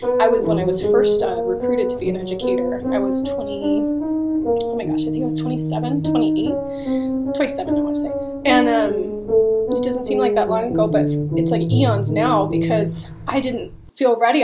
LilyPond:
\new Staff \with { instrumentName = "tuba" } { \time 4/4 \tempo 4 = 149 b4 e8 fis8 gis4 ais4 | b4 fis4 b4 c'4 | cis'4 d'4 dis'4 ais4 | dis2. dis'4 |
cis'4 c'4 cis'4 d'4 | cis'4 d'4 gis4 a4 | b4 gis4 fis8 e8 d4 | e4 a,4 dis4 e4 | }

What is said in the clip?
I was when I was first uh, recruited to be an educator, I was 20, oh my gosh, I think I was 27, 28, 27, I want to say. And um, it doesn't seem like that long ago, but it's like eons now because I didn't feel ready.